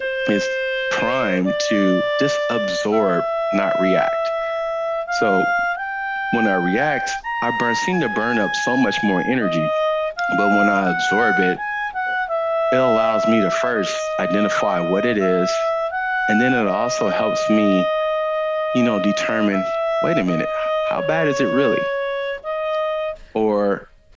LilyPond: \new Staff \with { instrumentName = "clarinet" } { \time 4/4 \tempo 4 = 83 c''2 d''2 | e''2. f''4 | g''2 ais''4 gis''4~ | gis''4 dis''4 f''4 fis''4 |
gis''8 fis''8 e''2 dis''4~ | dis''4 e''4 fis''4 dis''4~ | dis''2. e''4 | dis''4 cis''2 dis''4 | }